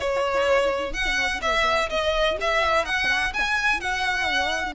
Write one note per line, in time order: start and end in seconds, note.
0.00 0.93 C#5
0.93 1.40 F#5
1.41 1.89 E5
1.89 2.37 D#5
2.40 2.85 E5
2.85 3.32 F#5
3.33 3.80 G#5
3.80 4.72 F#5